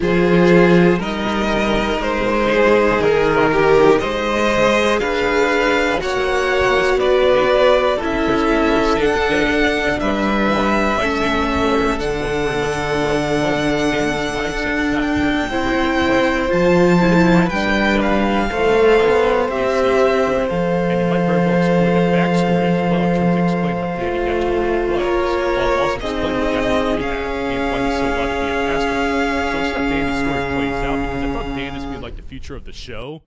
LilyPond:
<<
  \new Staff \with { instrumentName = "violin" } { \time 4/4 \tempo 4 = 60 c''4 dis''4 c''4 ais'4 | dis''4 f''4 fis''4 d''4 | e''4 fis''4 e''2 | fis''2. g''4~ |
g''8 a''4 g''8 f''4. e''8~ | e''8 f''2.~ f''8~ | f''4 cis''4 dis''4 f''4~ | f''1 | }
  \new Staff \with { instrumentName = "violin" } { \time 4/4 gis'4 ais'4. gis'4 g'8 | c''4 b'4 cis''4 b'4 | a'2 b'4 a'4~ | a'2.~ a'8 c''8~ |
c''4. b'4 c''4.~ | c''1~ | c''4 ais'4 gis'2~ | gis'1 | }
  \new Staff \with { instrumentName = "viola" } { \time 4/4 f'4 dis'2.~ | dis'8 gis'4. fis'2 | e'4 d'2 cis'4 | d'2.~ d'8 e'8~ |
e'8 f'8 e'8 d'4 a'4 g'8~ | g'8 a'2.~ a'8 | f'2 dis'4 cis'4~ | cis'1 | }
  \new Staff \with { instrumentName = "cello" } { \time 4/4 f4 g4 gis4 dis4 | gis4 d'4 ais4 b4 | cis'4 d'4 g4 a4 | d2~ d8 d'4 c'8~ |
c'8 f4 g4 a8 b8 c'8~ | c'8 f2.~ f8 | a4 ais4 c'4 cis'4~ | cis'2 cis2 | }
>>